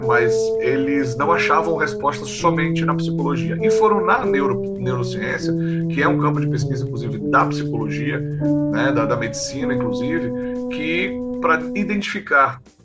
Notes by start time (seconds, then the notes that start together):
0.00 A3
1.19 G#3
2.41 E3
3.58 A3
4.21 G3
4.80 F#3
5.39 E3
5.99 D3
6.59 C#3
7.19 D3
8.40 D4
8.99 C#4
9.59 B3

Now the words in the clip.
Mas eles não achavam resposta somente na psicologia e foram na neuro, neurociência, que é um campo de pesquisa, inclusive da psicologia, né? Da, da medicina, inclusive, que para identificar